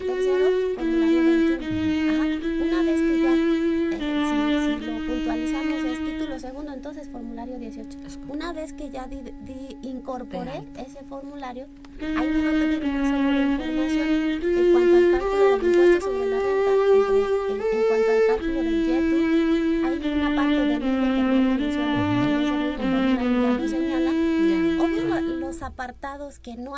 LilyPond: \new Staff \with { instrumentName = "viola" } { \time 4/4 \tempo 4 = 75 fis'4 e'4 dis'4 e'4~ | e'4 d'4 dis'2 | cis'1~ | cis'2. dis'4 |
cis'4 dis'4 f'4 g'8 f'8 | g'2 a'4 e'4~ | e'4 d'4 c'4 d'4~ | d'8 c'8 b8 e'2~ e'8 | }